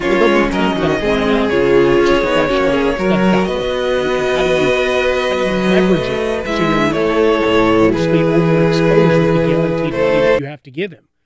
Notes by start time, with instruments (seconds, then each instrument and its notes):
0.00 cello A#3, viola C#4, violin F4 C#5
0.24 cello G#3
0.51 cello F#3, violin A#4 D#5
0.75 cello D#3, violin F#4
1.00 cello G#3, viola C4, violin G#4
1.49 cello C#3, viola F4, violin C#5
2.00 cello C#4
2.23 cello B3, viola D#4
2.48 cello A#3, viola C#4, violin F#4
2.71 violin G#4
2.96 cello F#3, viola F#4, violin A#4
3.44 cello B3, violin B4 D#5
5.45 cello F#3
5.95 cello A3
6.45 cello G#3, viola E4, violin E5
6.91 cello A3, violin A4 C#5
7.45 cello A2
7.91 cello E3, violin G#4 B4
9.90 cello A3, violin A4 C5